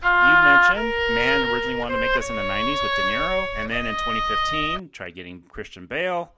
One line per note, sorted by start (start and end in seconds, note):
0.02 0.74 F4
0.74 1.86 A#4
1.88 2.20 C5
2.20 3.68 C#5
3.71 4.79 D#5